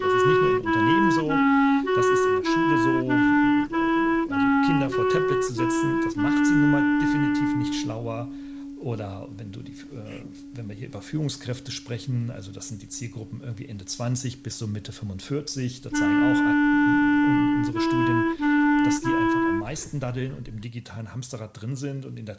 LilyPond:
\new Staff \with { instrumentName = "clarinet" } { \time 4/4 \tempo 4 = 98 fis'4 e'4 cis'4 fis'4 | e'4 d'4 e'4 cis'4 | fis'4 e'4 d'2~ | d'4 cis'2.~ |
cis'1~ | cis'1~ | cis'2 d'2~ | d'4 e'4 d'4 e'4 | }